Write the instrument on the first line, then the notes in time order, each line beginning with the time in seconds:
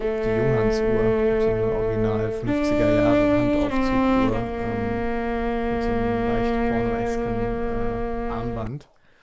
viola
0.00 A3
2.47 D4
3.69 C4
4.32 A#3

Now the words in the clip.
die Junghans-Uhr. So eine original 50er Jahre Handaufzug-Uhr ähm, mit so einem leicht pornoesken äh, Armband.